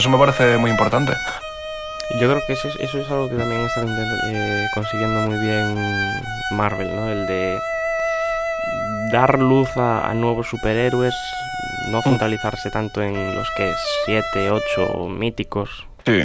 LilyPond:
\new Staff \with { instrumentName = "violin" } { \time 4/4 \tempo 4 = 128 dis''4. e''8 fis''4 dis''4~ | dis''2.~ dis''16 e''8.~ | e''16 fis''4 g''4 e''4 fis''8.~ | fis''16 g''4 fis''4 e''4.~ e''16~ |
e''1~ | e''2~ e''8 fis''4.~ | fis''1 | e''4. d''8 e''4 d''4 | }